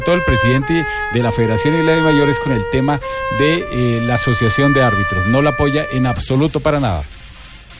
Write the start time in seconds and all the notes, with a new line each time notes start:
0.00 C5
0.60 G#4
1.18 A#4
3.01 C5
3.59 D5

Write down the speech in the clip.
todo el presidente de la Federación y la de Mayores, con el tema de eh, la asociación de árbitros. No la apoya en absoluto para nada.